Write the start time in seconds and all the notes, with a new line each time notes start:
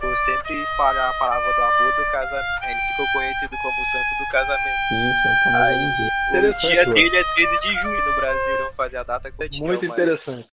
0.00 D5
0.44 D#5
1.30 D5
2.20 F5
2.60 G5
3.51 G#5
4.35 G5
6.51 F5
6.97 D#5
7.41 D5
7.60 D#5
7.74 F5
7.84 D5
8.26 C5